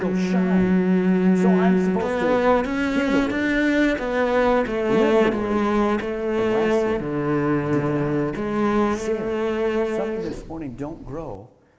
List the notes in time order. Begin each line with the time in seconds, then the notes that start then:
0.00 F#3
2.00 B3
2.65 C#4
3.30 D4
3.98 B3
4.67 A3
5.32 G#3
6.00 A3
7.00 D3
8.35 G#3
8.97 A3